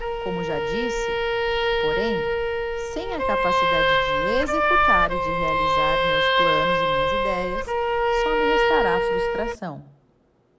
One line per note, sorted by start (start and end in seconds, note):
0.00 3.18 A#4
3.18 4.46 C5
4.47 5.09 D5
5.09 7.64 C5
7.66 9.55 A#4